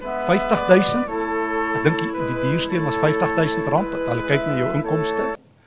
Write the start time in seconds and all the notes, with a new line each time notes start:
0.00 G#3 B3 B4 E5
0.55 D5
1.06 A3 E4 A4 C#5
2.13 G#3 B4
2.69 A3 A4 C#5
3.74 G#3 B4
4.30 E5
4.81 A3 A4 C#5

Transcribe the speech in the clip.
50000. Ek dink die, die diersteen was 50000 rand. Hulle kyk na jou inkomste.